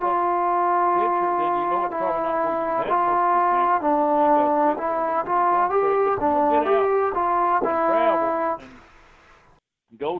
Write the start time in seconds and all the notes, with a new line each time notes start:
0.00 F4
1.90 E4
2.89 F4
3.81 D4
4.77 E4
5.25 F4
5.69 G4
6.19 D4
6.65 G4
7.14 F4
7.64 E4